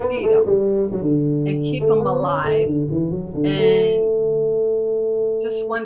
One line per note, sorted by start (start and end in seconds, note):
0.00 0.20 B3
0.22 0.44 A3
0.45 0.90 G3
0.91 1.01 F#3
1.01 1.79 D3
1.79 1.99 A3
1.99 2.21 B3
2.21 2.44 C#4
2.44 2.65 A3
2.65 2.88 D3
2.91 3.11 E3
3.11 3.33 F#3
3.34 3.56 D3
3.56 5.77 A3